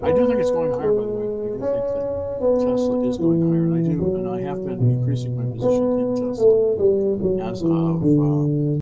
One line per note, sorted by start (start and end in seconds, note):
0.01 0.81 B3
0.81 1.60 G#3
1.60 2.40 C#4
2.40 3.18 B3
3.18 3.98 E3
3.99 4.79 F#3
4.79 5.59 B2
5.61 6.38 B3
6.38 6.78 A3
6.78 7.18 G3
7.21 7.60 F#3
7.60 8.00 E3
8.01 8.80 D3